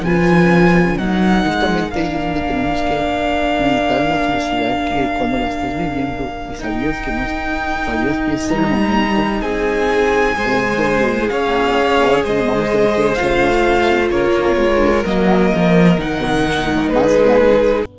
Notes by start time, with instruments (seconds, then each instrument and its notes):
0.00 cello F3, violin B4 G#5
0.06 viola F4
0.97 cello F#3, viola D#4, violin A#4 F#5
1.45 cello G#3
1.90 cello A#3, viola D4, violin F5
6.59 cello D#4, viola D#4, violin G5
8.48 cello G3, violin A#5
9.41 cello C4, violin G#4 G#5
10.34 cello G#3, viola G#4, violin C5
11.28 cello C#4, violin C#5 F5
12.24 cello G#3, violin C5 D#5
13.14 viola F4, violin F5
13.20 cello A3
14.10 cello A#3, violin A#4 C#5
14.56 cello G#3
15.05 cello F#3, viola A#3, violin D#5
15.54 cello F3
15.98 cello D#3, viola D#4, violin F#5
16.88 cello G#3, violin G#4 B4